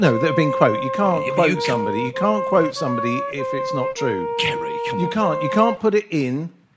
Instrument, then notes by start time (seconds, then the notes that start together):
saxophone
0.00 C5
1.51 A#4
2.12 C5
2.73 C#5
3.36 C5
3.95 A#4
5.18 C5